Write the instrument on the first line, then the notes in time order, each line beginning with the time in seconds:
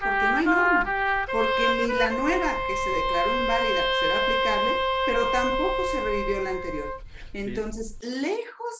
oboe
0.00 G4
0.45 F4
0.85 G4
1.27 C5
1.88 B4
2.09 C5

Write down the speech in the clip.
Porque no hay norma. Porque ni la nueva que se declaró inválida será aplicable, pero tampoco se revivió la anterior. Entonces, lejos